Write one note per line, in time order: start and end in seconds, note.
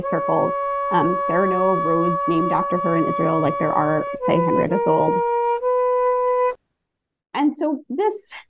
0.00 4.18 C#5
4.18 4.65 B4
4.68 5.60 A#4
5.60 6.53 B4